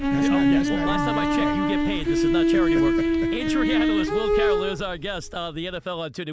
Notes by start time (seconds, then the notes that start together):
0.00 C#4
0.64 D4
2.05 E4
3.39 D#4
4.07 G#4